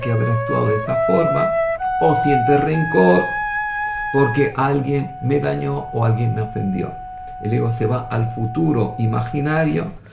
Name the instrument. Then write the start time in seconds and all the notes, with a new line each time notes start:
flute
0.00 C#5
0.86 E5
1.77 F#5
2.71 G#5
4.50 F#5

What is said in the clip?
que haber actuado de esta forma, o siente rencor porque alguien me dañó o alguien me ofendió. El ego se va al futuro imaginario